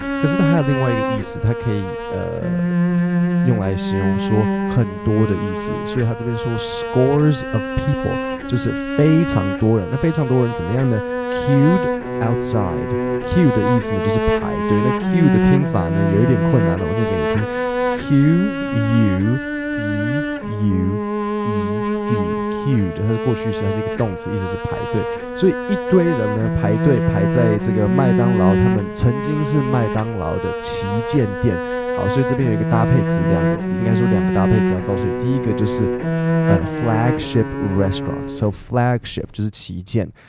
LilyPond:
\new Staff \with { instrumentName = "cello" } { \time 4/4 \tempo 4 = 50 cis'8 c'8 ais4 f4 g4 | gis4 ais4 c'4 cis'4 | ais4 b4 b,4 b8 a8 | gis8 fis8 e4 a8 b8 cis'4 |
d'4 gis2 a4 | ais4 b4 e4 fis4 | gis4 ais4 b4 e4 | fis4 b,4 e8 dis8 cis4 | }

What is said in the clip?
可是它还有另外一个意思，它可以呃用来形容说很多的意思。所以它这边说 scores of people 就是非常多人。那非常多人怎么样呢？Queued outside。Q 的意思呢就是排队。那 Q 的拼法呢有一点困难的，我念给你听：Q U E U。E D Q 的它是过去式，它是一个动词，意思是排队。所以一堆人呢排队排在这个麦当劳，他们曾经是麦当劳的旗舰店。好，所以这边有一个搭配词，两个应该说两个搭配词要告诉你。第一个就是 呃 flagship restaurant，so flagship 就是旗舰